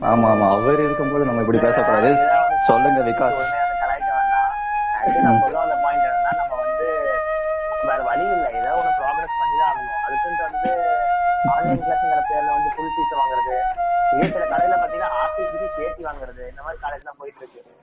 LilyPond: \new Staff \with { instrumentName = "flute" } { \time 4/4 \tempo 4 = 120 d''2. dis''4 | f''4 g''4 f''2 | g''4 gis''4 g''4 f''4~ | f''4 dis''2. |
f''4 fis''4 gis''8 ais''4 gis''8~ | gis''4 fis''8 f''2 fis''8~ | fis''8 gis''4 ais''4. fis''8 f''8~ | f''8 dis''8 f''8. dis''2~ dis''16 | }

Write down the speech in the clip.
ஆமா ஆமா. அவர் இருக்கும்போது நம்ம இப்படி பேசக்கூடாது. சொல்லுங்க விகாஸ். உடனே வந்து கலாய்க்க வேண்டாம். ஆக்சுவலி நான் சொல்ல வந்த பாயிண்ட் என்னன்னா நம்ம வந்து வேற வழி இல்ல. ஏதோ ஒண்ணு ப்ராக்ரஸ் பண்ணி தான் ஆகணும். அதுக்குன்ட்டு வந்து ஆன்லைன் கிளாஸ்ங்கிற பேர்ல வந்து ஃபுல் ஃபீஸ் வாங்குறது. இதே சில காலேஜ்ல பாத்தீங்கன்னா ஹாஸ்டல் ஃபீஸ் சேர்த்து வாங்குறது. இந்த மாதிரி காலேஜ் தான் போயிட்டு இருக்கு.